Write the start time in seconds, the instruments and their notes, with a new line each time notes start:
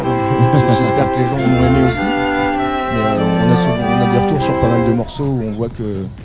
0.00 cello C3, clarinet E4, flute G4, violin C5
1.34 cello A3, clarinet C4, flute F4, violin F5
1.93 cello B3, clarinet D4, flute G4
2.54 cello C4, violin E5
2.87 clarinet C4
3.15 cello F3, flute A4, violin D5
3.48 clarinet B3
3.62 clarinet A3
3.76 cello G3, clarinet B3, flute G4
4.36 cello C3, clarinet E4, violin C5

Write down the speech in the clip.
hein. J'espère que les gens en ont aimé aussi. Mais euh, on, a souvent, on a des retours sur pas mal de morceaux où on voit que